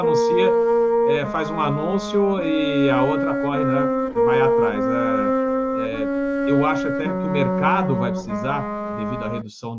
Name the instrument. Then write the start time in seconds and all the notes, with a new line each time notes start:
bassoon
0.00 A#3
1.22 G#3
2.36 C#4
3.51 C4
4.14 A#3
4.72 C4
5.91 C#4
7.04 F#3
8.28 G#3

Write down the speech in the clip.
anuncia, é, faz um anúncio e a outra corre, né, vai atrás. É, é, eu acho até que o mercado vai precisar, devido à redução